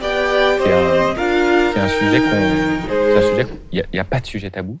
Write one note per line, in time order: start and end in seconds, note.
0.00 0.58 B3
0.00 1.14 G4
0.00 0.57 D5
0.00 0.60 G5
0.57 1.16 C4
0.57 1.14 C5
0.57 1.17 D#5
1.15 1.72 D4
1.15 1.74 F4
1.15 2.86 A#4
1.15 1.74 F5
1.72 2.25 D#4
1.72 3.45 D#4
1.72 2.88 G5
2.25 2.82 D#3
2.88 3.47 G#3
2.88 3.45 G#4
2.88 3.45 C5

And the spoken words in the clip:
c'est un, c'est un sujet qu'on, c'est un sujet il n'y a, pas de sujet tabou.